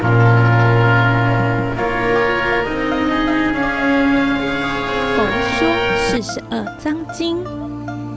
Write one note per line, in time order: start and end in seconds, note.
0.00 1.76 A#2
0.00 1.76 C#4
0.00 1.75 F4
0.00 1.76 A#4
1.75 2.64 A#3
1.75 2.65 F4
1.75 3.07 A#4
1.75 2.64 C#5
2.64 3.53 C4
2.64 3.53 D#4
2.64 3.52 D#5
3.09 4.40 G#4
3.53 4.85 C#4
3.53 4.39 C#4
3.53 5.31 F5
4.39 5.27 G#4
4.39 6.16 C#5
4.85 5.28 C4
5.28 6.17 A#3
5.28 6.17 A#4
5.28 6.17 G5